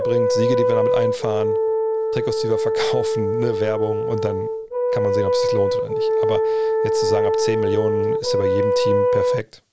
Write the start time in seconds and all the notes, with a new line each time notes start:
0.00 B4
1.19 A4
4.70 B4
5.88 A4
8.22 B4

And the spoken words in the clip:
bringt, Siege, die wir damit einfahren, Trikots, die wir verkaufen, eine Werbung und dann kann man sehen, ob es sich lohnt oder nicht. Aber jetzt zu sagen, ab 10 Millionen ist er bei jedem Team perfekt,